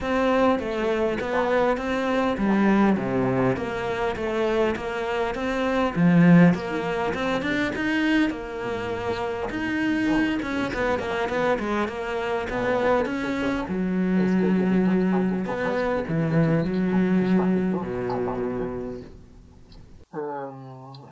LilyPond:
\new Staff \with { instrumentName = "cello" } { \time 4/4 \tempo 4 = 101 c'4 a4 b4 c'4 | g4 c4 ais4 a4 | ais4 c'4 f4 ais4 | c'8 d'8 dis'4 ais2 |
dis'4. cis'8 b8 ais8 b8 gis8 | ais4 b4 cis'4 fis4~ | fis2 b4 e4 | fis2 b,2 | }